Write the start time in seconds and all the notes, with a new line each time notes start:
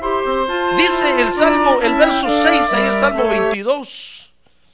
0.00 E4 G4 C5 C6
0.25 C4
0.47 F4 A5
0.88 E4
1.36 D4 D5 A#5
1.78 C#4 E4 E5 A5
2.01 G5
2.23 D4 A4 D5 F5
2.67 G3 A#4 E5
3.12 A3 A4 C#5
3.35 G4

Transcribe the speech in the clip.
Dice el Salmo, el verso 6, ahí el Salmo 22.